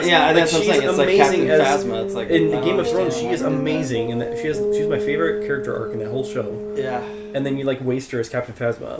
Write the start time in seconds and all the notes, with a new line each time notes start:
0.01 C4
0.29 A#3
0.54 G#3
1.12 G3
2.29 G#3
2.82 A#3
3.38 C4
3.94 A#3
4.53 G#3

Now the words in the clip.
Right, yeah, like, that's I'm she's saying. It's like amazing Captain as Phasma. It's like in I don't Game of Thrones. She is they that. amazing, and that she has she's my favorite character arc in that whole show. Yeah, And then you like waste her as Captain Phasma.